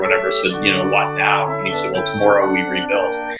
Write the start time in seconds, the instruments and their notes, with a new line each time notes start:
0.00 tuba A3, trombone A4, horn C#5, trumpet E5
0.24 trombone G4
0.48 tuba D3, trombone F#4, horn A4, trumpet D5
1.44 tuba C#4, trombone E4, trumpet E5
1.69 tuba B3, trombone D4
1.93 tuba C#4, trombone E4, trumpet G5
2.16 tuba A3, trombone C#4
2.40 tuba D4, trombone D4, trumpet F#5
2.66 tuba C4
2.89 tuba A#3, horn A#4, trumpet G5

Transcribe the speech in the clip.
whatever said, "You know what now?" And he said, "Well, tomorrow we rebuild."